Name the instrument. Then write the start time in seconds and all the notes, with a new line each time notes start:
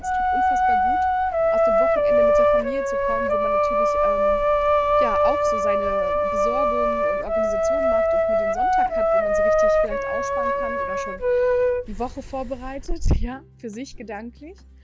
flute
0.00 F#5
1.32 E5
1.96 D5
2.63 C#5
3.28 D5
7.26 E5
8.54 F#5
8.89 E5
9.21 D#5
9.88 C#5
11.19 B4